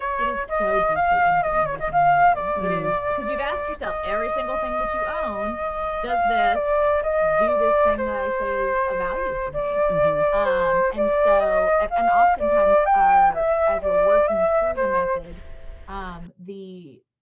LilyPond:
\new Staff \with { instrumentName = "flute" } { \time 4/4 \tempo 4 = 126 cis''4 dis''4 f''4 dis''8 cis''16 dis''16 | f''4 d''2. | dis''1~ | dis''8. f''4 d''4 dis''4 d''16~ |
d''8. c''2.~ c''16 | d''2 c''4 d''4 | dis''4 f''4 d''4 g''4 | e''4 d''4 e''4 c''4 | }